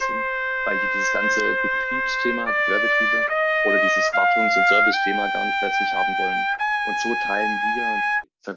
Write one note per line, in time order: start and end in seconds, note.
0.00 2.46 C5
2.46 3.28 D5
3.28 4.11 D#5
4.12 4.92 F5
4.92 6.56 G5
6.58 8.22 G#5